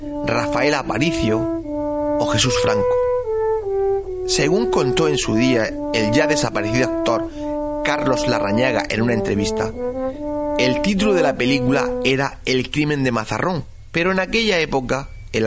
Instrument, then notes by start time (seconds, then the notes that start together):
horn
0.00 D4
0.82 E4
1.63 D4
2.43 B4
3.24 A4
3.62 G4
4.04 F#4
5.23 E4
5.67 D4
6.48 E4
7.29 D4
8.93 G3
9.32 A3
9.73 B3
9.91 C4
10.13 D4
10.95 C4
11.34 B3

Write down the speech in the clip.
Rafael Aparicio o Jesús Franco. Según contó en su día el ya desaparecido actor Carlos Larrañaga en una entrevista, el título de la película era El crimen de Mazarrón, pero en aquella época el